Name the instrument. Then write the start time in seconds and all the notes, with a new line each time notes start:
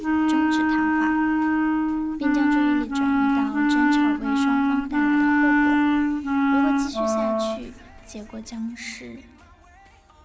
clarinet
0.00 D#4
2.18 D4
2.86 C#4
3.51 D4
4.19 C#4
4.90 D4
6.22 C#4
6.91 A3